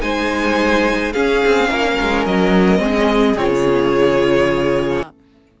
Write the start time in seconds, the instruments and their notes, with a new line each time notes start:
0.00 cello G#3, viola D#4, violin C5 G#5
1.12 viola C#4, cello C#4, violin G#4 F5
1.45 cello C4
1.70 cello A#3, violin A#4
1.99 cello G#3
2.25 cello F#3, violin D#5
2.79 cello G#3, viola C4, violin G#4
3.35 cello C#3, viola F4, violin C#5